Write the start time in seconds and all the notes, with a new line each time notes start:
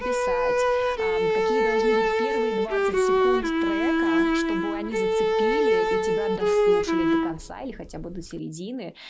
0.00 B4
0.96 A4
2.69 G4
2.93 F#4
3.42 E4
4.91 A4
6.39 G#4
6.87 E4